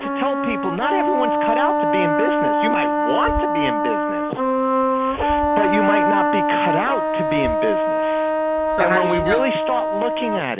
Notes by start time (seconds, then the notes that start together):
0.00 C#4
0.80 D4
4.35 C4
5.19 D4
6.87 D#4